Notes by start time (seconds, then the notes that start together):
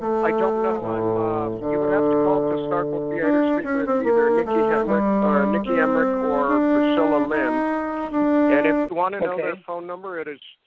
0.00 A3
0.80 A2
1.60 D3
3.21 D4
3.63 C#4
3.86 C4
4.03 A#3
4.44 A3
4.86 G3
5.64 C4
6.47 D4
7.31 D#4
8.11 D4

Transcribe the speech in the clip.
I don't know. I'm. Uh, you would have to call to Starkle Theater, speak with either Nikki Hemrick or Nikki Emrick or Priscilla Lynn. And if you want to know their phone number, it is